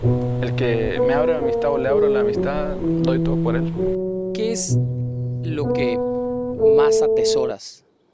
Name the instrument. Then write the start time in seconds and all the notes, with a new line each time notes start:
tuba
0.03 B2
0.94 B3
1.40 A#3
1.87 G#3
2.35 F#3
2.80 E3
3.76 F#3
4.68 B2
5.63 B3
6.58 A3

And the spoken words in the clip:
el que me abre la amistad o le abro la amistad, doy todo por él. ¿Qué es lo que más atesoras